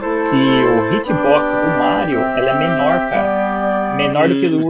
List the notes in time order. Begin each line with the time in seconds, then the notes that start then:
0.00 A3 E4 A4 C5
1.02 B3 D4 G4 D5
2.07 C4 E5
3.11 G3 B3 D5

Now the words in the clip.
que o hitbox do Mario, ela é menor, cara. Menor do que o do Hum.